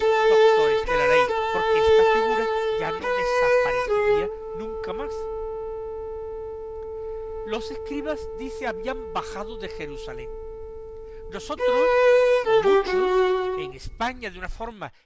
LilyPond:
\new Staff \with { instrumentName = "violin" } { \time 4/4 \tempo 4 = 140 a'2 b'4 a'4~ | a'2. b'4~ | b'4 gis'4 a'2~ | a'1~ |
a'1~ | a'1~ | a'2. b'4~ | b'4 a'8 g'8 fis'2 | }